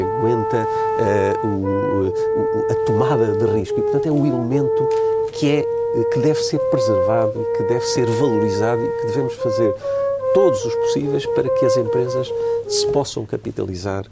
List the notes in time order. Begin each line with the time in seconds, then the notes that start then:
0.00 A4
1.62 B4
2.03 A4
3.66 G#4
4.09 E4
4.50 A4
5.32 A#4
6.54 C5
7.34 A#4
9.37 C5
9.81 C#5
10.19 C5
10.60 A#4
11.01 G#4
11.24 A#4
11.44 C5
11.84 A#4
12.05 C5
12.27 A#4
12.65 G#4